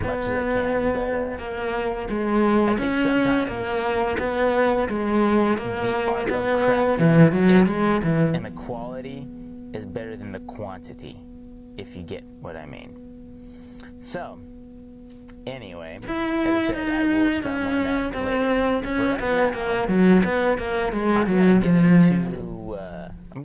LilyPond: \new Staff \with { instrumentName = "cello" } { \time 4/4 \tempo 4 = 86 b2 ais4 gis4 | cis'4 ais4 b4 gis4 | ais4 b4 e8 fis8 gis8 e8 | b1~ |
b1~ | b2. e'4 | dis'4 cis'4 c'4 cis'8 b8 | ais8 fis8 b8 ais8 gis8 fis8 f4 | }